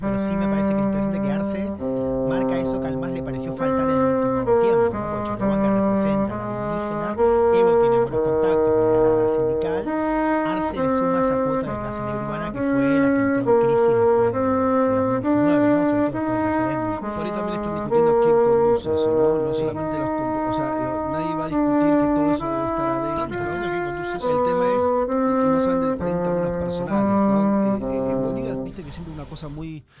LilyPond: \new Staff \with { instrumentName = "bassoon" } { \time 4/4 \tempo 4 = 67 g2 c2 | c'4 ais8 gis8 g4 gis4 | ais4 dis2 dis'4 | c'4 gis4 cis'4 ais4 |
c'4 d'4 dis'4 gis4 | ais4 dis4 dis'2 | d'4 e'4 f'4 b4 | c'4 f4 g4 c4 | }